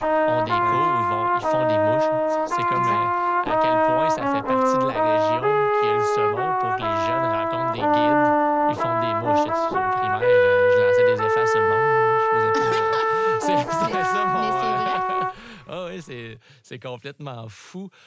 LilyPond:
\new Staff \with { instrumentName = "trombone" } { \time 4/4 \tempo 4 = 125 dis'4 f'2 dis'4~ | dis'4~ dis'16 f'2 dis'8.~ | dis'8. cis'8 c'4 dis'4 gis'8.~ | gis'4~ gis'16 fis'4 e'4.~ e'16~ |
e'16 d'2 e'4 d'8 e'16~ | e'16 fis'4 b'2 a'8.~ | a'1 | d'8 e'8 fis'2. | }